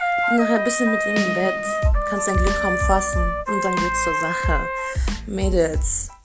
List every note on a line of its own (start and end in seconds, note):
0.00 0.38 F5
0.38 1.92 D#5
1.94 3.46 D5
3.46 5.00 C5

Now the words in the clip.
nachher bist du mit ihm im Bett, kannst dein Glück kaum fassen und dann geht's zur Sache. Mädels